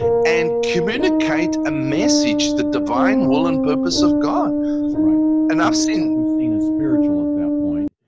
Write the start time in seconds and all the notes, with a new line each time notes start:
0.00 A#3
0.99 D#4
1.97 D4
2.93 C4
3.94 D4
4.94 D#4
6.89 D4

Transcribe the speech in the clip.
and communicate a message, the divine will and purpose of God. Right. And I've seen we've seen as spiritual at that point.